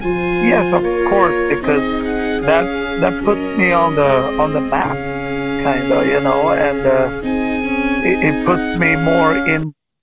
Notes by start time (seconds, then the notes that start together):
0.00 F3 F4 C5 G#5
0.82 A#3 A#4 C#5
1.61 C4 D#4 G#4 D#5
2.04 F#5
2.40 C#4 F5
3.20 F#3 A#4 D#5
4.03 G#3 C4 G#4
4.82 C#3 C#4 F5
7.22 C4 D#4 G#5
7.63 C#4
8.04 D#4
8.45 F#5
8.79 C#4 F5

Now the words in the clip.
yes, of course, because that that puts me on the on the map, kind of, you know, and uh, it, it puts me more into